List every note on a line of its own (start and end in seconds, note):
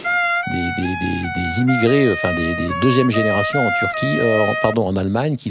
0.03 0.43 F5
0.43 0.82 F#5
0.82 1.23 G#5
1.23 1.65 F#5
1.67 1.86 F5
1.86 2.68 D#5
2.68 3.09 C#5
3.12 3.52 D#5
3.52 3.93 F5
3.93 4.74 D#5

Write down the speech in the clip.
des, des, des- immigrés, enfin des, deuxième génération en Turquie, euh, pardon, en Allemagne, qui